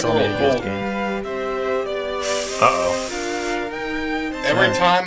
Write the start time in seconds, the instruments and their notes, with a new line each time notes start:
0.00 cello B3, viola D4, violin D5 G5
0.59 cello G3, viola G4, violin B4 F5
1.23 cello C4, violin C5 E5
1.85 cello B3, violin D5
2.48 cello C4, violin C5 D#5
3.07 cello D4, viola F4, violin A#4 F5
3.70 cello D#4, viola D#4, violin G5
4.30 cello C4, violin C5 A5